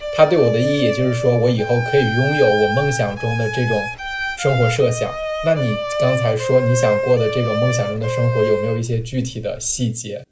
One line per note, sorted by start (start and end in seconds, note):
0.00 1.56 D5
1.56 3.16 G5
3.16 3.96 G#5
3.98 4.38 G5
4.38 4.78 F5
4.79 5.56 D#5
5.56 6.36 D5
6.38 7.16 C5
7.16 7.96 D5
8.02 8.82 C5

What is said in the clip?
他对我的意义，也就是说，我以后可以拥有我梦想中的这种生活设想。那你刚才说你想过的这种梦想中的生活，有没有一些具体的细节？